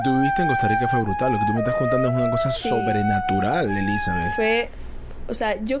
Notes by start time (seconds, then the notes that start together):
0.00 G5
1.04 G#5
1.56 D#5
2.05 E5
2.61 F#5
3.64 G#5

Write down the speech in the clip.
tú viviste en Costa Rica fue brutal. Lo que tú me estás contando es una cosa Sí. sobrenatural, Elizabeth. Fue, o sea, yo